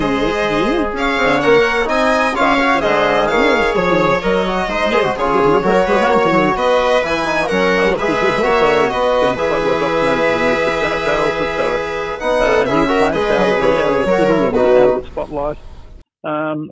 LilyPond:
<<
  \new Staff \with { instrumentName = "violin" } { \time 4/4 \tempo 4 = 128 dis''2 f''4 fis''4 | gis''4 f''4 dis''4 f''4 | cis''4 dis''2 cis''4~ | cis''2 dis''4 gis''4 |
fis''4 e''2 dis''4 | e''1~ | e''2 fis''4 e''4 | dis''4 cis''2 b'4 | }
  \new Staff \with { instrumentName = "viola" } { \time 4/4 c''2 cis''2 | dis''4 cis''4 c''4 cis''4~ | cis''2 c''4 gis'4 | ais'8 b'8 cis''4 b'2 |
ais'4 b'4 cis''4 b'4~ | b'1~ | b'2~ b'8 a'8 gis'8 ais'8 | b'2 ais'4 fis'4 | }
  \new Staff \with { instrumentName = "trombone" } { \time 4/4 gis'2. ais'4 | dis'4 f'8 fis'8 gis'2~ | gis'4 ais'8 fis'8 dis'8 gis'16 fis'16 f'4 | fis'2. e'8 dis'8 |
cis'4 gis'4 fis'2 | gis'1~ | gis'2 dis'4 e'8 fis'8 | gis'2 fis'8 e'8 dis'4 | }
  \new Staff \with { instrumentName = "bassoon" } { \time 4/4 gis2 cis'8 c'8 ais4 | c'4 cis'4 gis4 dis4 | f4 fis4 gis4 cis4 | fis8 gis8 ais8 fis8 b4 e4 |
fis4 gis4 ais4 b4 | e1~ | e2 b4 cis'4 | gis8 fis8 e8 cis8 fis4 b,4 | }
>>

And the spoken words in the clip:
in the year. The year. Um, but uh, yeah, it's looking yeah, it's looking good. But the main thing is, uh, uh, look, he's, also been quite well documented that he moved to Da- Daylesford, so a, a new place out of the out of the city and out of the spotlight. Um,